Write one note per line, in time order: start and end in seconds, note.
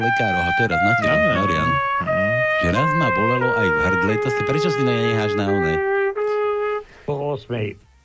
0.00 0.68 G5
0.70 1.01 F5
1.01 1.34 D#5
1.34 2.02 C#5
2.05 2.74 D#5
2.74 3.40 C5
3.40 4.08 A#4
4.08 5.45 G#4
5.46 6.15 G4
6.15 6.84 G#4